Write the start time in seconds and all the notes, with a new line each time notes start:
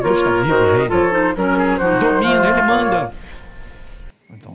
0.00 A#3 F4 A#4 C#5
0.47 D#3 F#4 C5
0.66 C#5
0.77 D#5
0.87 F3 F4 A4 C#5
1.11 D#4 C5
1.35 F#3 C#4 A#4
1.57 G#4
1.77 F3 D#4 F#4 C5
2.02 D#3
2.22 F3 A3 F4
2.66 A#2 A#3 C#5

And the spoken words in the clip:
Deus está vivo e reina domina, ele manda. Então